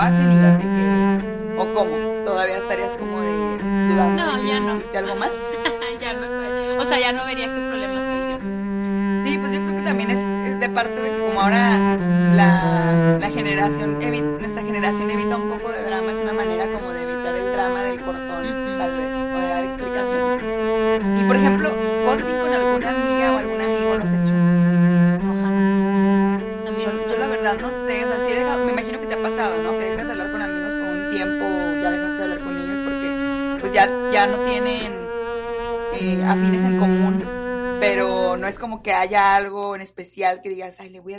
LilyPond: \new Staff \with { instrumentName = "cello" } { \time 4/4 \tempo 4 = 50 f8 g8 a4 ais8 gis8 g8 gis8 | ais4 b4 c'4 g4~ | g4 a8 g8 f8 e8 d4 | gis4 a4 b4 c'4~ |
c'8 b8 a8 g8 a8 b8 c'8 a8 | f4 g4 a4 b4 | a4 d'2 cis'4 | b4 ais4 fis4 b4 | }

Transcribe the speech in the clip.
hacen y ya sé que... ¿O cómo? ¿Todavía estarías como de dudando no, de que ya si no. hiciste algo mal? ya no. O sea, ya no vería el problema soy yo. Sí, pues yo creo que también es, es de parte de que como ahora la, la generación, evi nuestra generación evita un poco de drama, es una manera como de evitar el drama del cortón, uh -huh. tal vez, o de dar explicaciones. Totalmente. Y por ejemplo, ghosting con alguna amiga o algún amigo lo has hecho? No, jamás. Amigos, yo, yo, la verdad no sé, o sea, sí he dejado, me imagino que te ha pasado, ¿no? Que dejas de hablar con amigos por un tiempo, ya dejaste de hablar con ellos porque pues ya, ya no tienen eh, afines en común, pero no es como que haya algo en especial que digas, ay, le voy a